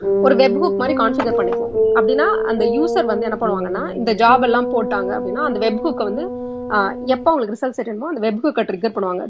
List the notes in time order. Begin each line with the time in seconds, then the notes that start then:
0.01 G3
0.84 C4
1.29 A#3
1.73 A3
2.56 A#3
3.42 F#3
4.26 B3